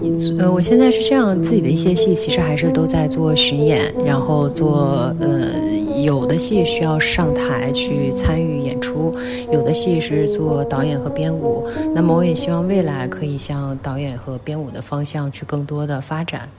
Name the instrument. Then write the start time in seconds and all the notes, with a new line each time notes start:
tuba
0.00 E3
0.65 A3
1.32 E3
1.94 A3
2.27 B3
2.62 C4
3.26 B3
3.57 A3
3.95 B3
4.55 E3
5.19 E4
5.53 D#4
5.86 C#4
6.19 B3
6.53 A#3
7.19 B3
9.47 A#3
10.09 G#3
10.46 A#3
10.75 B3
11.07 C#4
11.41 A#3
11.75 D#4
12.07 B3
12.38 C#4
12.67 F#3